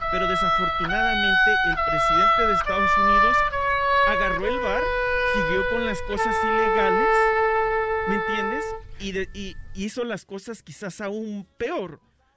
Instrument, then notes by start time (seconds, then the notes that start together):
oboe
0.00 E5
0.88 F#5
1.76 E5
2.66 D5
3.51 C#5
4.42 B4
6.16 A4